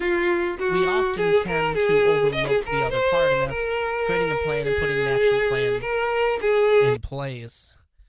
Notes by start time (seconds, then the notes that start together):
0.00 F4
0.59 F#4
1.17 G#4
1.47 A#4
1.74 G#4
2.32 D#5
2.47 G#4
2.65 A#4
2.90 C5
3.48 A#4
4.63 G#4
5.81 A#4
6.41 G#4